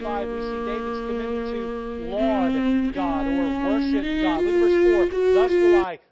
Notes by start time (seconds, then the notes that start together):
0.00 A#3
2.18 C4
2.95 C#4
4.02 D#4
4.36 F4
5.11 F#4
5.48 F4